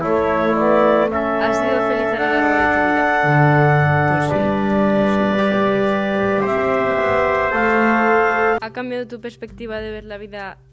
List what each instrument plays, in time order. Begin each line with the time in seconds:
0.00 trombone A3, double bass A3, trumpet E4, clarinet C#5
0.55 trombone B3, clarinet D5
1.10 trombone C#4, trumpet A4, clarinet E5
2.16 trombone D4, double bass D4, clarinet F#5
3.23 double bass D3
4.29 double bass G3, trumpet B4, clarinet D5
5.37 trombone G4
6.41 double bass C4, trumpet C5, clarinet E5
6.99 double bass B3
7.50 double bass A3, trombone A4, clarinet F5